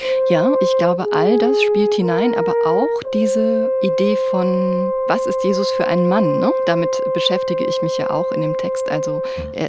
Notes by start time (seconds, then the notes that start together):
0.00 C5
1.00 G#4
2.01 A#4
3.03 C5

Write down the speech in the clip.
Ja, ich glaube, all das spielt hinein, aber auch diese Idee von, was ist Jesus für ein Mann? Ne? Damit beschäftige ich mich ja auch in dem Text. Also mhm. er